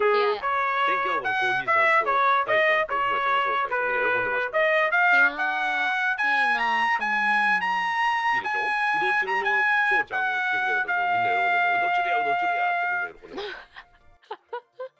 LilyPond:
\new Staff \with { instrumentName = "trumpet" } { \time 4/4 \tempo 4 = 146 gis'4 cis''2 fis''4 | e''4 cis''4 dis''4 cis''4~ | cis''4 b'2 dis''4 | f''4 fis''2 gis''4 |
ais''4 gis''4. ais''4.~ | ais''8 gis''2 ais''8 gis''4~ | gis''8 fis''2 f''4.~ | f''1 | }